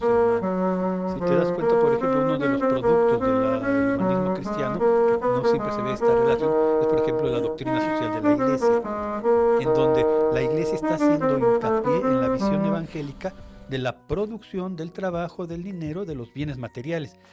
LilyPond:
\new Staff \with { instrumentName = "bassoon" } { \time 4/4 \tempo 4 = 150 ais4 fis2 f4 | ais4 c'4 cis'8 c'8 ais4 | c'4 cis'4 fis4 gis4 | ais4 b8 ais8 gis4 ais4 |
dis2. dis'4~ | dis'8 d'8 c'8 ais8 gis4 ais4 | dis2. dis'8 d'8 | c'8 ais8 a8 b8 c'4 g4 | }